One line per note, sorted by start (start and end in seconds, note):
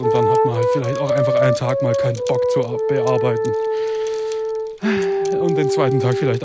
0.01 0.53 A4
0.53 0.80 B4
0.81 1.06 C#5
1.06 1.60 D5
1.60 2.14 C#5
2.16 2.68 B4
2.68 4.81 A4
4.81 6.41 G4